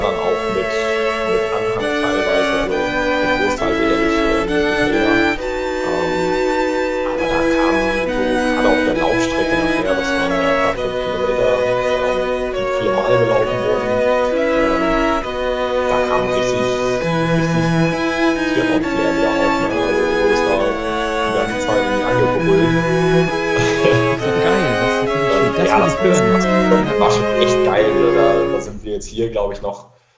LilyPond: <<
  \new Staff \with { instrumentName = "violin" } { \time 4/4 \tempo 4 = 67 e''2 fis''4 g''4 | e''4 fis''8 g''8 a''2 | gis''4 fis''4 gis''4 fis''8 e''8 | dis''2 cis''4 dis''4 |
e''4 dis''2 gis''4~ | gis''4 a''4 gis''4 fis''4~ | fis''4 gis''2 fis''4 | e''8 dis''8 e''4 dis''4 cis''4 | }
  \new Staff \with { instrumentName = "violin" } { \time 4/4 cis''2 d''4 b'4 | a'2 b'2~ | b'2. cis''4 | b'2 cis''4. b'8~ |
b'8 ais'8 b'2.~ | b'4 cis''4 gis'4 cis''4 | b'2~ b'8 cis''8 dis''4 | cis''4. c''16 ais'16 c''4 gis'4 | }
  \new Staff \with { instrumentName = "viola" } { \time 4/4 a'2. d'4 | e'4 d'8 e'8 fis'2 | e'4 b4 e'8 dis'8 cis'4 | fis'1 |
e'4 fis'2 e'4~ | e'1 | dis'4 e'8 fis'8 gis'4 a'8 gis'8~ | gis'4 a'8 dis'8 gis'8 fis'8 f'4 | }
  \new Staff \with { instrumentName = "cello" } { \time 4/4 a2 d'8 cis'8 b4 | cis'4 d'4 dis'2 | e'4 dis'4 e'4 ais4 | b2 ais4 b4 |
cis'4 b4 b,4 e4 | e'8 dis'8 cis'4 b4 a4 | b4 e4 e'4 c'4 | cis'4 fis4 gis4 cis4 | }
>>